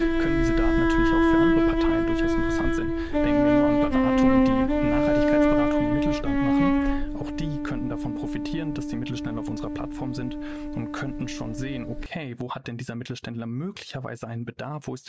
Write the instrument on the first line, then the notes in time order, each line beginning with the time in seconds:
viola
0.00 E4
3.12 D4
3.90 C4
4.68 D4
6.23 C#4
7.01 D4